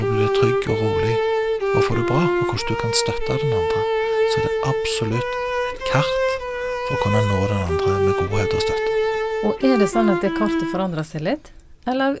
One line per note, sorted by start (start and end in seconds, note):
0.00 0.64 G4
0.66 1.60 A4
1.60 1.91 G4
1.91 2.55 F4
2.57 3.19 A#4
3.19 5.11 A4
5.11 5.75 B4
5.80 6.38 C5
6.38 7.66 B4
7.67 8.30 G4
8.30 9.58 A4
9.61 9.93 G4
9.93 10.24 F4
10.24 10.88 E4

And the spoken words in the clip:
å bli trygg og rolig og få det bra, og hvordan du kan støtte den andre. Så det er absolutt et kart for å kunne nå den andre med godhet og støtte. Og er det sånn at det kartet forandrer seg litt? Eller